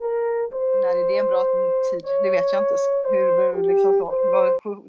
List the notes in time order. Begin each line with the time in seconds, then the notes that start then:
0.00 A#4
0.51 C5
2.03 C#5
3.04 C5
3.53 G4
4.08 C5